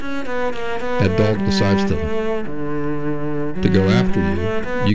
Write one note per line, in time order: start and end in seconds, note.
0.00 0.26 C#4
0.26 0.53 B3
0.53 0.80 A#3
0.80 1.06 B3
1.06 1.33 A3
1.36 1.90 G3
1.90 2.44 A3
2.46 3.54 D3
3.54 4.09 F#3
4.09 4.36 G3
4.36 4.63 A3
4.64 4.90 B3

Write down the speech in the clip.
that dog decides to to go after you. You